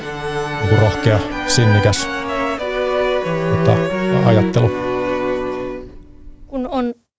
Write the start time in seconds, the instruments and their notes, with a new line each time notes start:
0.00 cello D3, viola D4, violin A4 F#5
0.64 cello D4
0.95 cello C#4
1.30 cello B3, violin B4 G5
1.92 cello A#3, viola C#4, violin C#5 F#5
2.28 violin E5
2.58 cello B3, viola F#4, violin B4 D5
3.23 cello E3, viola G4, violin C#5
3.88 cello F#3, viola F#4, violin A#4
4.23 viola E4
4.53 cello B2, viola D4, violin F#4 B4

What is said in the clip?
niin kuin rohkea, sinnikäs tota, ajattelu. Kun on